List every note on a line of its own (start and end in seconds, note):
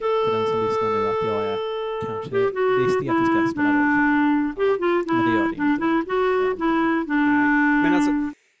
0.00 2.27 A4
2.30 2.52 G4
2.52 3.03 F#4
3.04 3.53 E4
3.53 4.54 D4
4.56 4.78 G4
4.78 5.04 F4
5.04 5.55 E4
5.55 5.78 D4
5.78 6.03 E4
6.06 6.56 F#4
6.57 7.06 E4
7.06 8.32 D4